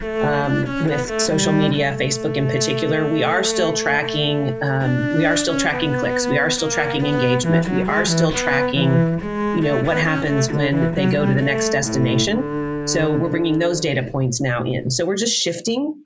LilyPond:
\new Staff \with { instrumentName = "cello" } { \time 4/4 \tempo 4 = 137 a4 d'8 cis'8 b8 a8 g4 | a1~ | a2. d'4~ | d'8 cis'8 b2 ais4 |
b4 e8 fis8 gis8 e8 b4 | e4 gis4 a8 b8 cis'8 a8 | d8 e8 fis8 g8 a4 a,4 | d1 | }